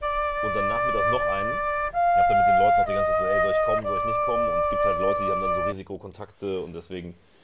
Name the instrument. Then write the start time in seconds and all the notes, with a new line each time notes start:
flute
0.01 D5
1.92 F5
2.85 D#5
3.83 D5